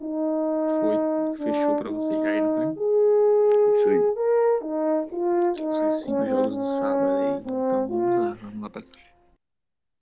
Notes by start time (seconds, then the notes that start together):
0.00 D#4
1.38 D4
1.85 D#4
2.76 G#4
4.16 A#4
4.61 D#4
5.11 F4
5.56 D#4
6.05 C#4
6.25 C4
6.48 C#4
7.44 C4
7.89 F4